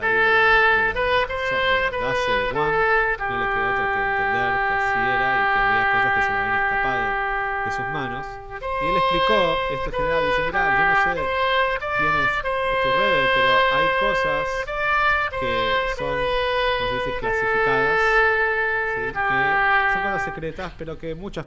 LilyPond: \new Staff \with { instrumentName = "oboe" } { \time 4/4 \tempo 4 = 94 a'4. b'8 c''4 b'4 | a'4 g'2.~ | g'1~ | g'4. c''2 b'8~ |
b'8 g'4 c''4 d''4 c''8~ | c''2. d''4 | c''4 b'2 a'4~ | a'2 g'2 | }